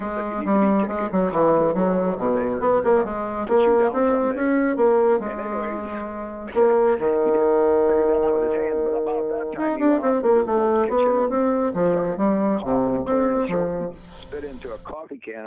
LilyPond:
\new Staff \with { instrumentName = "bassoon" } { \time 4/4 \tempo 4 = 138 gis4 g4 gis8 fis8 e4 | fis4 b,4 b8 ais8 gis4 | ais4 c'4 cis'4 ais4 | gis2. ais4 |
dis1~ | dis2 dis'8 d'8 c'8 ais8 | a4 b4 c'4 f4 | g4 c4 c'4 f4 | }